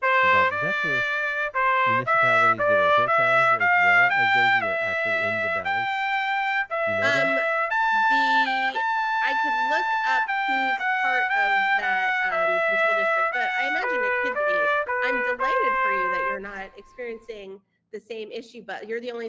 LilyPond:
\new Staff \with { instrumentName = "trumpet" } { \time 4/4 \tempo 4 = 117 c''4 d''2 c''4 | e''4 d''4 e''4 f''4 | g''4 e''2 g''4~ | g''4 e''2 a''4~ |
a''8 g''8 a''2. | g''4 fis''4 g''4 fis''4 | e''2 fis''4 b'4 | d''4 b'4 c''2 | }